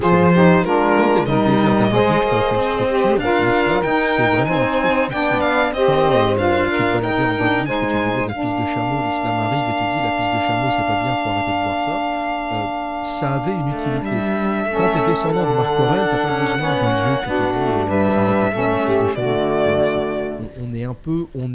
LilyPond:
<<
  \new Staff \with { instrumentName = "violin" } { \time 4/4 \tempo 4 = 94 c''4 ais'4 dis''2~ | dis''4 f''4 g''4 gis''4 | g''8 f''8 dis''4 f''4 g''4 | gis''4 f''2.~ |
f''1~ | f''2 e''2 | fis''1 | e''2 d''2 | }
  \new Staff \with { instrumentName = "saxophone" } { \time 4/4 gis'8 g'8 f'4 ais'4 c''4~ | c''4 ais'2 c''4 | d''4 c''4. ais'4. | c''4 ais'2.~ |
ais'1~ | ais'2. a'4~ | a'2 cis''4 fis'4 | b'4 a'8 g'8 fis'2 | }
  \new Staff \with { instrumentName = "saxophone" } { \time 4/4 f'8 dis'8 d'4 dis'4 gis'4~ | gis'8 g'8 f'4 dis'2 | d'4 g'4 f'4 dis'8 d'8 | dis'4 d'2.~ |
d'1~ | d'2. cis'4 | d'2 cis'4 d'4~ | d'4 cis'4 a2 | }
  \new Staff \with { instrumentName = "cello" } { \time 4/4 f4 gis4 g4 gis8 ais8 | c'4 d'4 dis'4 c'4 | b4 c'4 d'4 dis'4 | gis4 ais2.~ |
ais1~ | ais4. a8 g4 a4 | d4 d'8 cis'8 b8 ais8 b8 a8 | g4 a4 d2 | }
>>